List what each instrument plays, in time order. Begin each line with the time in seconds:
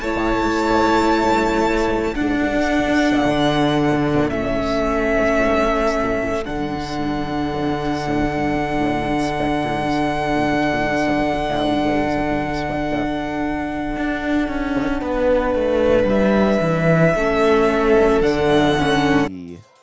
0.00 cello A3, viola E4, violin C#5 A5
2.13 viola D4, cello D4, violin A4 F#5
3.23 cello D3
4.28 cello A3, viola C#4, violin E5
6.45 cello D3, viola D4, violin F#5
13.96 cello D4
14.48 cello C#4
15.00 cello B3, violin B4
15.54 cello A3
16.04 cello G3, violin E5
16.60 cello E3
17.14 cello A3, viola C#4, violin A4
18.21 cello D3, viola D4, violin F#5
18.79 viola C#4